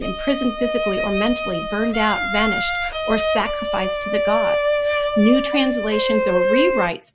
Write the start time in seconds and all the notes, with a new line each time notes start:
0.01 D#5
1.93 F5
2.92 D#5
3.44 D5
5.90 C5